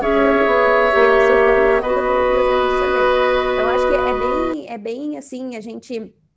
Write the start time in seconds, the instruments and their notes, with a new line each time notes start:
0.00 bassoon C#4, clarinet G#4, oboe C#5, flute E5
0.46 bassoon B3
0.91 bassoon A#3, clarinet G4
1.80 bassoon B3, clarinet F#4, oboe B4, flute D#5